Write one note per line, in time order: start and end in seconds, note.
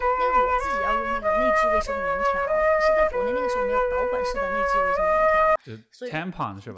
0.00 0.59 B4
0.59 1.21 C#5
1.21 1.83 D#5
1.86 2.47 C#5
2.47 3.09 D#5
3.11 4.34 B4
4.34 4.96 C#5
4.96 5.56 D#5